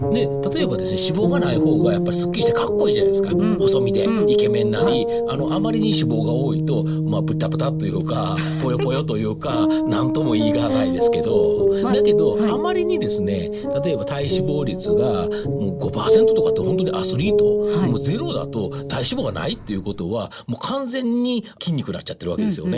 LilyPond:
\new Staff \with { instrumentName = "tuba" } { \time 4/4 \tempo 4 = 101 cis4 fis4 f8 dis8 f4 | ais8 gis8 g8 f8 g4 gis4 | ais4 dis2.~ | dis1 |
dis'4. d'8 c'8 ais8 gis8 g8 | gis2. cis'4 | fis4 gis4 cis4 a4 | fis4 gis4 cis2 | }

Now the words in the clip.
で、例えばですね、脂肪がない方がやっぱりスッキリしてかっこいいじゃないですか。うん、細身で、イケメンなり、はい、あの、あまりに脂肪が多いと、まあ、ブタブタというか、 ぽよぽよというか、なんとも言い難いですけど、ま、だけど、はい、あまりにですね、例えば体脂肪率がもう5%とかって本当にアスリート、はい、もうゼロだと体脂肪がないっていうことは、もう完全に筋肉になっちゃってるわけですよね。